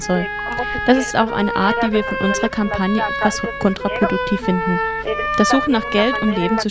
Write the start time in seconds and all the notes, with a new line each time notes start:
0.00 G#4
1.27 A#4
1.91 C5
2.50 C#5
3.79 B4
4.41 A4
5.06 D5
5.71 C#5
6.34 A4